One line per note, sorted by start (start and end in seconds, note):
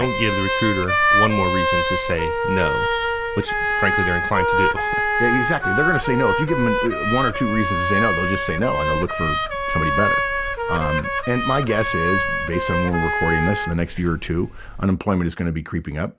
0.01 0.87 C5
0.87 1.29 D5
1.29 2.15 C5
2.17 3.46 A#4
3.46 4.32 G#4
4.33 4.75 A#4
4.75 5.60 G#4
5.60 6.03 F#4
6.03 6.46 A#4
6.47 6.89 B4
6.89 7.32 D#5
7.33 8.61 C#5
8.61 9.04 C5
9.08 9.49 D#5
9.49 10.57 C#5
10.57 10.78 A#4
10.80 11.01 C5
11.03 11.22 C#5
11.22 11.65 D#5
11.68 12.51 C#5
12.51 12.91 C5
12.91 13.78 G#4